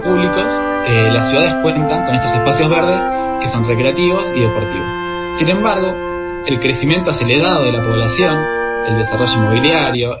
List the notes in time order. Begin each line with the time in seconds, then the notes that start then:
0.00 B3 D4 G4 D5
0.91 C4 E5
1.78 A3 A4 F5
2.22 F4
2.65 C4 A#4 G5
3.10 E4 C5
3.52 F3 F4 A5
6.41 F4
6.86 E4
7.31 D4 D5
7.75 C4
8.17 A#3 G5
9.05 C4 E4 C5
9.55 A#4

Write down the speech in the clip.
públicos, eh, las ciudades cuentan con estos espacios verdes que son recreativos y deportivos. Sin embargo, el crecimiento acelerado de la población, el desarrollo inmobiliario